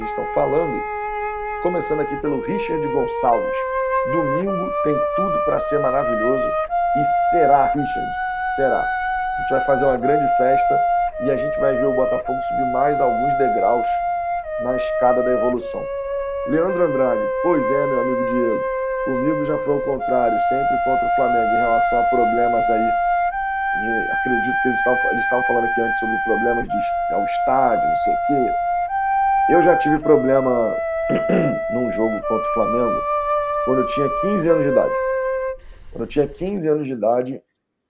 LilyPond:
\new Staff \with { instrumentName = "flute" } { \time 4/4 \tempo 4 = 54 gis'2 ais'4 c''4 | d''4 dis''4 f''4 fis''4~ | fis''4 f''4 dis''4 f''4~ | f''4 dis''4 cis''4 c''4~ |
c''2 f''2~ | f''4 g''2. | f''2 g''4 e''4~ | e''4 d''2 c''4 | }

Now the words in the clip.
estão falando. Começando aqui pelo Richard Gonçalves. Domingo tem tudo para ser maravilhoso e será, Richard, será. A gente vai fazer uma grande festa e a gente vai ver o Botafogo subir mais alguns degraus na escada da evolução. Leandro Andrade, pois é, meu amigo Diego, comigo já foi o contrário, sempre contra o Flamengo em relação a problemas aí. E acredito que eles estavam, eles estavam falando aqui antes sobre problemas de, ao estádio, não sei o quê. Eu já tive problema num jogo contra o Flamengo quando eu tinha 15 anos de idade. Quando eu tinha 15 anos de idade,